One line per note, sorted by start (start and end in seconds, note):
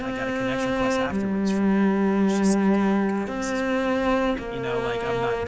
0.00 1.09 C4
1.10 3.27 G3
3.27 4.36 C4
4.38 5.47 A#3